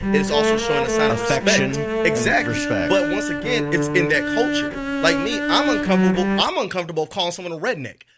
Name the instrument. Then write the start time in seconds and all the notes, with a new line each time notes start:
cello
0.02 G3
0.30 A3
0.58 A#3
0.86 A3
1.12 A#3
1.41 G3
1.70 A3
2.29 D4
3.43 D3
4.13 D4
4.74 C#4
5.29 D4
5.85 F#3
6.17 G3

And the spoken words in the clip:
It is also showing a sign of Affection and respect. Exactly. respect. But once again, it's in that culture. Like me, I'm uncomfortable. I'm uncomfortable calling someone a redneck.